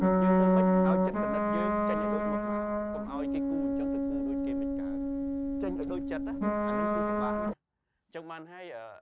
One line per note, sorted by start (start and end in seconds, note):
0.00 1.11 F#3
1.12 3.07 G#3
3.07 6.40 C#4
6.40 7.51 G#3